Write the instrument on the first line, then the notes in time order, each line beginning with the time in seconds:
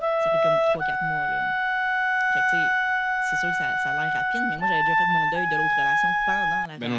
clarinet
0.00 E5
0.79 F#5
4.59 A5
5.34 G#5